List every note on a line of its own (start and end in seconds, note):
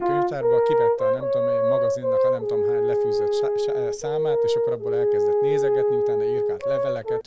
0.00 0.36 F4
0.40 0.98 A#4
0.98 1.18 C5
1.19 1.99 C#5
2.01 2.39 C5
2.39 3.99 G#4
4.01 4.80 A#4
4.80 6.59 G#4
6.59 6.99 C#5
7.04 7.21 A4